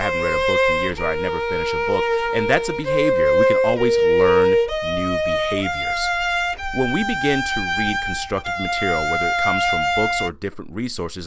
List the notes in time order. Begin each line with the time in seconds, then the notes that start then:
0.00 C5
0.96 A#4
2.84 C5
3.75 A#4
4.68 D#5
5.62 F5
6.58 G5
8.44 F5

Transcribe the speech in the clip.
haven't read a book in years, or I never finish a book. And that's a behavior. We can always learn new behaviors. When we begin to read constructive material, whether it comes from books or different resources,